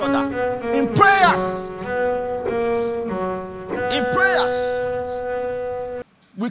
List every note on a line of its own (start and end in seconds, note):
0.00 0.31 C#4
0.31 0.61 B3
0.61 0.91 A#3
0.91 1.22 G#3
1.24 1.84 F#3
1.84 2.46 B3
2.48 3.08 A#3
3.08 3.70 F#3
3.75 6.02 B3